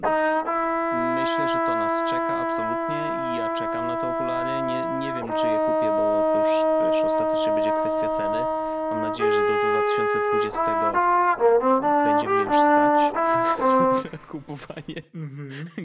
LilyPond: \new Staff \with { instrumentName = "trombone" } { \time 4/4 \tempo 4 = 137 dis'4 e'2.~ | e'1~ | e'1 | dis'1~ |
dis'1~ | dis'4 gis'2. | e'4 f'4 ais8 c'8 d'4 | g'8 d'4. e'4 c'4 | }